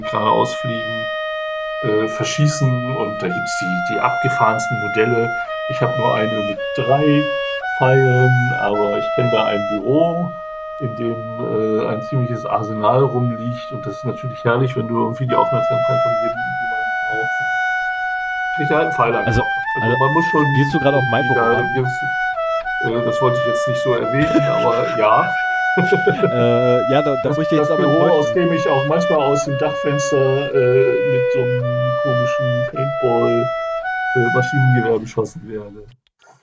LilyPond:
\new Staff \with { instrumentName = "clarinet" } { \time 4/4 \tempo 4 = 55 dis''2. f''4~ | f''4 dis''4 cis''4 fis''4 | e''4 dis''2.~ | dis''2 e''4 fis''4~ |
fis''4. g''8 a''4 g''4 | fis''8 e''16 fis''16 d''4 e''4 fis''4 | e''4 d''4 cis''8 d''16 e''16 cis''4 | b'4 d''4 e''4 fis''4 | }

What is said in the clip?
geradeaus fliegen, äh, verschießen. Und da gibt es die, die abgefahrensten Modelle. Ich habe nur eine mit drei Pfeilen, aber ich kenne da ein Büro, in dem äh, ein ziemliches Arsenal rumliegt. Und das ist natürlich herrlich, wenn du irgendwie die Aufmerksamkeit von jedem jemandem brauchst. Kriegt er halt einen Pfeil an also, also, also, man muss schon. Spielst du gerade auf mein Büro? Da äh, das wollte ich jetzt nicht so erwähnen, aber ja. äh, ja, da, da das, muss ich jetzt das aber Büro, enttäuschen. aus dem ich auch manchmal aus dem Dachfenster äh, mit so einem komischen Paintball äh, Maschinengewehr beschossen werde.